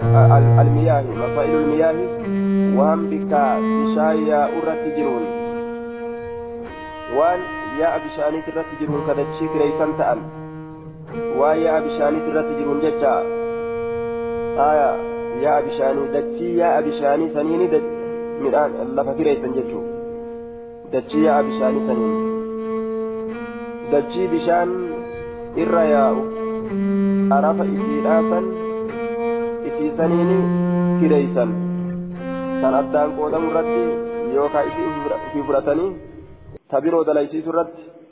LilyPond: \new Staff \with { instrumentName = "double bass" } { \time 4/4 \tempo 4 = 54 ais,4 ais4 g4 a4 | ais2 dis'2 | dis2 ais2~ | ais1~ |
ais2. a4~ | a4 ais2 a4 | g4 a4 ais4 f4~ | f4 c'4 ais4 dis'4 | }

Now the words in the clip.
المياه مصائل المياه وهم بك بشايا أرت جرون waan yaa'a bishaaniit irratti jiruun kadachii kireeysan ta'an waan yaa'a bishaaniit irratti jiruun jecha aya yaa'a bishaanii dachii yaa'a bishaanii saniini midhaan lafa kireeysan jechuu dachii yaa'a bishaanii saniin dachii bishaan irra yaa'u xarafa isiidhaa san isii saniini kireeysan san addaan qoodamu irratti yookaan isii ofii fudhatanii tabiroo dalaysiisu irratti